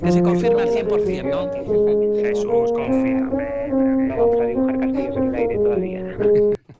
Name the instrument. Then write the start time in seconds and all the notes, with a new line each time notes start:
tuba
0.01 F3
0.43 A#3
0.84 G#3
1.04 F#3
1.23 C#4
1.67 G#3
2.48 A#3
2.87 C4
3.30 C#4
3.69 C4
4.16 A#3
4.54 C4
4.94 C#4
5.15 C4
5.37 A#3
5.53 G#3
5.73 F#3
6.18 G#3